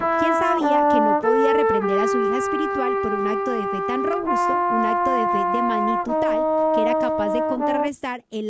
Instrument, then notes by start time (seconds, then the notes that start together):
trombone
0.00 E4
0.62 D4
1.22 A4
1.81 G4
4.26 F4
6.07 D#4
7.58 D4